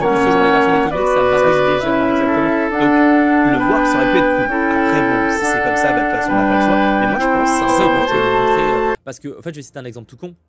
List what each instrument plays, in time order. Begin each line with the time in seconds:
0.00 bassoon A#3, clarinet C#4, oboe C#5, flute F#5
0.90 bassoon B3, clarinet F#4, oboe B4, flute D5
1.79 bassoon C#4, clarinet E4, flute E5
2.26 oboe A4
2.70 bassoon D4, clarinet D4, flute F#5
3.58 bassoon B3, oboe B4, flute G5
4.46 bassoon C#4, clarinet E4, oboe A4
5.39 clarinet D4, bassoon D4, flute F#5
6.28 bassoon G3, oboe B4, flute G5
7.17 bassoon C4, clarinet E4, oboe C5
7.65 bassoon B3
8.06 bassoon A3, clarinet F#4, flute A5